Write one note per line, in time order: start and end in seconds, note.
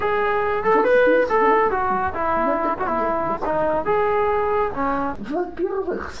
0.00 0.63 G#4
0.63 0.84 A4
0.84 1.26 B4
1.29 1.70 A4
1.70 2.13 F#4
2.14 2.78 E4
2.78 2.86 F#4
2.86 3.40 E4
3.45 3.85 D#4
3.85 4.71 G#4
4.74 5.15 C#4